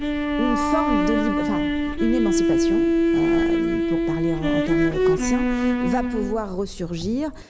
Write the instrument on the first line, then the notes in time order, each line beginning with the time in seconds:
viola
0.00 D4
1.97 E4
4.42 D4
4.66 E4
4.93 F#4
5.18 B3